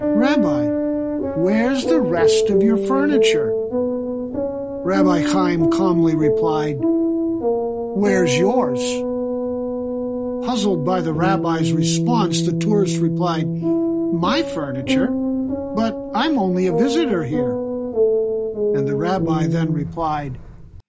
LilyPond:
\new Staff \with { instrumentName = "tuba" } { \time 4/4 \tempo 4 = 97 d'2 cis'4 b8 a8 | g4 a4 b4 cis'4 | d'4 e'4 a4 e'4 | ais4 b2.~ |
b2 e2~ | e2 e'4 cis'4 | c'4 cis'2 ais4 | b4 a4 gis4 e4 | }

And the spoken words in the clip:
Rabbi, where's the rest of your furniture? Rabbi Chaim calmly replied, Where's yours? Puzzled by the rabbi's response, the tourist replied, my furniture, but I'm only a visitor here. And the rabbi then replied,